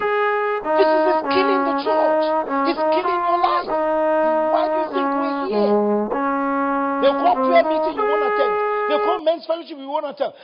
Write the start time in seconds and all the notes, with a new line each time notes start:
0.00 G#4
0.64 D#4
1.24 C#4
1.84 D#4
2.46 C#4
2.76 D#4
3.03 F4
3.70 D#4
4.90 C#4
5.49 G#3
6.12 C#4
7.33 C4
7.62 D#4
7.96 G#4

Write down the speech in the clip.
This is, is killing the church. It's killing your life. Why do you think we're here? They'll call prayer meeting you won't attend. They'll call men's fellowship you won't attend.